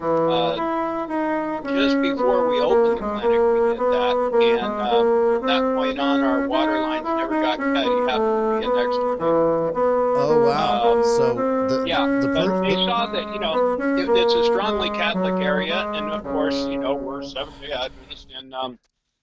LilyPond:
\new Staff \with { instrumentName = "bassoon" } { \time 4/4 \tempo 4 = 111 e4 e'4 dis'4 cis'4 | b4 ais8 gis8 ais4 b4 | ais8 gis8 ais4 c'4 cis'4 | dis'4 e'8 dis'8 cis'8 b8 a4 |
b4 e4 b4 ais8 gis8 | ais4 c'4 cis'4 fis4 | gis4 b8 cis'8 ais4 gis4 | fis4 gis4 cis2 | }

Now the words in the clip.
Uh, just before we opened the clinic, we did that. And um, from that point on, our water lines never got cut. He happened to be a next door neighbor. Oh wow! Um, so the Yeah, the but person they saw that you know it, it's a strongly Catholic area, and of course you know we're Seventh Day Adventist, and um,